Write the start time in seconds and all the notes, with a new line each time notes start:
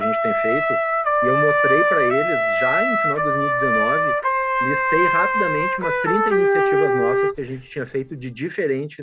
0.00 E5
1.05 D5
2.10 E5
3.16 D5
4.23 C5
5.81 B4
6.05 A4
6.31 G4